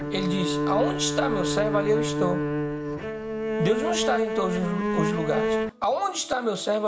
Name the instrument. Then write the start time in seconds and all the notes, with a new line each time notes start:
cello
0.00 D3
3.01 A3
4.61 G#3
5.14 A3